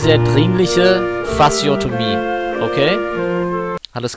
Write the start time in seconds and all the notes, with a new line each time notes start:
0.00 A#2 D4 F4 A#4
0.59 A#3 F4 A#4 D5
1.24 A3 G4 E5
1.56 G3
1.88 A3 F4 C5 F5
2.54 A#3 D5
2.82 A#4
3.15 F3 C5
3.50 A4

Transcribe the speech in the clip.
sehr dringliche Fasciotomie. Okay? Alles